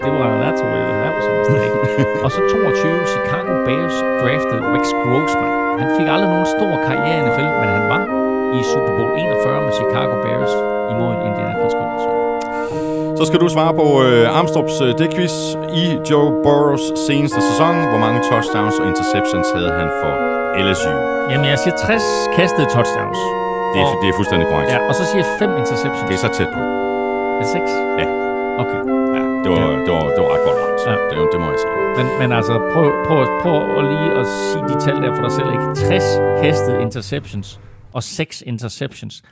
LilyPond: <<
  \new Staff \with { instrumentName = "trumpet" } { \time 4/4 \tempo 4 = 52 c''2 d''4 dis''4 | f''4 g''4 f''4 dis''4~ | dis''4 f''2 g''4~ | g''2. gis''4 |
fis''4 f''4 fis''4 gis''4 | ais''4 gis''4 fis''4 f''4~ | f''4 e''4. d''8 c''4 | d''8 c''8 b'4 a'4 g'4 | }
  \new Staff \with { instrumentName = "horn" } { \time 4/4 g'4 c''4 b'4 c''4 | ais'2~ ais'8 gis'8 g'4 | c''2 ais'2~ | ais'2. b'4 |
ais'8 c''8 cis''2 b'4 | ais'4 b'4 ais'4 g'4~ | g'4. a'8 b'4 a'4~ | a'4 g'4 fis'4 d'4 | }
  \new Staff \with { instrumentName = "trombone" } { \time 4/4 dis'2 g'2 | f'4 dis'4 d'4 dis'4~ | dis'2 d'4 dis'4~ | dis'2. f'4 |
fis'4 gis'4 cis'8 dis'8 f'4~ | f'4 dis'4 cis'4 d'4~ | d'4 c'4 b4 e'4 | d'2~ d'8 c'8 b4 | }
  \new Staff \with { instrumentName = "tuba" } { \time 4/4 c'4 gis4 g4 c'4 | d'4 dis'4 ais4 c'8 ais8 | gis8 g8 gis8 f8 ais4 dis4~ | dis2 dis'4 d'4 |
dis'4 cis'8 b8 ais4 gis4 | fis4 gis4 ais4 b4~ | b4 c'4 gis4 a8 g8 | fis4 g4 d4 g,4 | }
>>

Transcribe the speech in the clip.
Det var, that's a, that was a mistake. og så 22, Chicago Bears draftet Rex Grossman. Han fik aldrig nogen stor karriere i NFL, men han var i Super Bowl 41 med Chicago Bears imod Indianapolis Colts. Så skal du svare på øh, Armstrongs øh, det-quiz i Joe Burrows seneste sæson. Hvor mange touchdowns og interceptions havde han for LSU? Jamen, jeg siger 60 kastede touchdowns. Det er, Og- det er fuldstændig korrekt. Ja, og så siger jeg 5 interceptions. Det er så tæt på. Er det 6? Ja, Okay. ja det, var, ja. Det, var, det var ret godt ramt. Ja. Det, det må jeg sige. Men, men altså, prøv, prøv, prøv at lige at sige de tal der for dig selv. Ikke? 60 kastede interceptions og 6 interceptions.